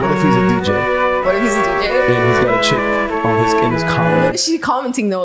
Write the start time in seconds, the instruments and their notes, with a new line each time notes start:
0.00 cello F#3 F#4, flute A#4, trumpet C#5
0.59 cello B3, flute B4
0.66 trumpet D5
1.22 cello A#3 G4, flute C#5, trumpet E5
1.85 cello B3 F#4, flute B4, trumpet D5
2.16 cello A3
2.46 cello G#3 E4, trumpet E5
2.77 trumpet D5
3.09 cello A3, flute A4, trumpet C#5
3.68 cello E3, flute G#4, trumpet B4
4.05 cello D4